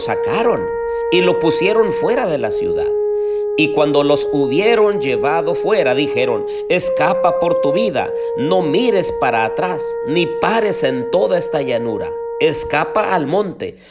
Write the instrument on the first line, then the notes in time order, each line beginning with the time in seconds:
horn
0.00 A#4
2.26 G#4
6.80 C5
7.95 A#4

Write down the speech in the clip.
sacaron y lo pusieron fuera de la ciudad. Y cuando los hubieron llevado fuera, dijeron, escapa por tu vida, no mires para atrás, ni pares en toda esta llanura, escapa al monte,